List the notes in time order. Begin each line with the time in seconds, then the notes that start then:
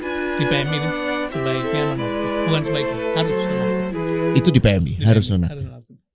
0.00 D4 F4 B4 G#5
0.62 B3 D4 D5 F#5
1.30 C4 E4 G4 E5
1.62 A4
1.96 G#3 B4 D5
2.58 A3 A4 C5
2.95 B4
3.27 F#3 A3 C5
3.90 E3 E4 G#4 B4